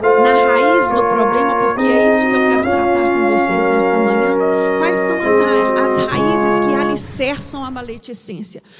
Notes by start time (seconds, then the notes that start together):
0.00 A3 F4 C5 F5
0.89 A#3 A#4 C#5
1.76 C4 D#4 G#4 D#5
2.20 F#4
2.63 C#4 F4 F5
3.47 F#3 A#4
4.39 D#5
5.22 G#3 C4 G#4
5.66 F#4
6.10 C#3 G#3 F4 C#5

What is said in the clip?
na raiz do problema, porque é isso que eu quero tratar com vocês nesta manhã. Quais são as, ra as raízes que alicerçam a maledicência?